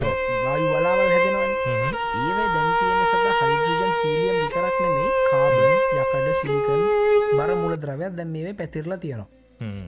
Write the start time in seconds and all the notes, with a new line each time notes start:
0.02 C5
1.92 A#4
4.51 C5
6.46 G#4